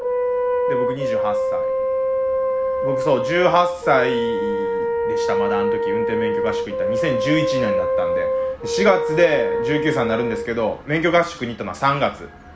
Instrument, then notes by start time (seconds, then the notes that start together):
horn
0.00 B4
0.98 C5
3.82 A#4
6.68 C5
8.60 A#4